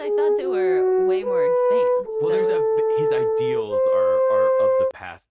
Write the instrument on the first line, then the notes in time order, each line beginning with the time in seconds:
horn
0.00 G#4
0.40 F#4
1.22 B4
2.04 A4
3.68 C5